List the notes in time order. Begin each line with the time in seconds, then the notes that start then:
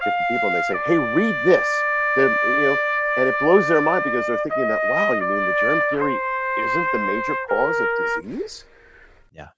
0.00 F5
0.73 D5
4.49 D#5
5.20 D5
6.00 C5
7.48 A#4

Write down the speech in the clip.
different people and they say, "Hey, read this." They're, you know, and it blows their mind because they're thinking that, "Wow, you mean the germ theory isn't the major cause of disease?" Yeah.